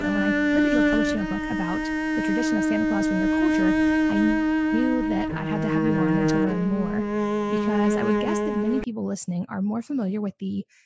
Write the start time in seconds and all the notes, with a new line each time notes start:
0.00 D4
1.17 D#4
5.31 D#3
6.48 G#3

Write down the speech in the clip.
And when I heard that you were publishing a book about the tradition of Santa Claus from your culture, I knew that I had to have you on and to learn more because I would guess that many people listening are more familiar with the